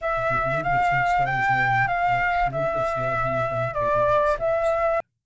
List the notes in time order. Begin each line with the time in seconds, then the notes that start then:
0.01 E5
0.63 F5
1.25 G5
1.87 F5
2.51 E5
3.73 D5
4.39 E5